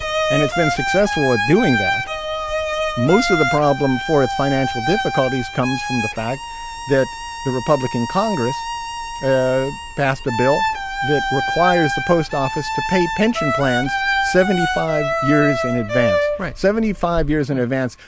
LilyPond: \new Staff \with { instrumentName = "violin" } { \time 4/4 \tempo 4 = 117 dis''4 f''8 g''8 gis''4 g''4 | dis''2 f''4 g''4~ | g''2. gis''4 | ais''1~ |
ais''1 | a''4 g''2. | a''2 e''8 fis''8 g''4 | fis''4 e''2 d''4 | }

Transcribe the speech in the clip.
And it's been successful at doing that. Most of the problem for its financial difficulties comes from the fact that the Republican Congress uh, passed a bill that requires the post office to pay pension plans 75 years in advance. Right. 75 years in advance.